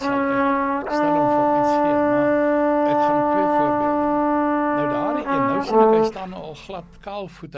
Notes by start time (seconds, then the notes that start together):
0.00 C#4
0.87 D4
5.24 C#4
5.68 A3